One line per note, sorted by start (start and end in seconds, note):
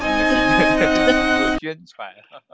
0.00 1.58 C4
0.00 1.58 D#4
0.00 1.58 D#5
0.00 0.76 G#5
0.76 1.56 F#5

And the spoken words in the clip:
是是做宣传，